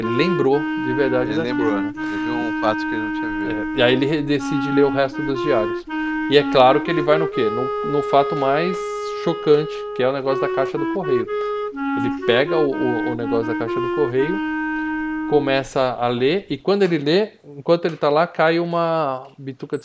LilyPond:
\new Staff \with { instrumentName = "clarinet" } { \time 4/4 \tempo 4 = 123 f'4 dis'2 d'4 | dis'1~ | dis'4 cis'4. dis'8 f'4 | dis'4 cis'8 dis'8 f'8 g'8 gis'4~ |
gis'1~ | gis'4 fis'4 e'8 fis'8 gis'4 | cis'4 fis'8 f'8 dis'4 cis'8 dis'8 | f'4 dis'2. | }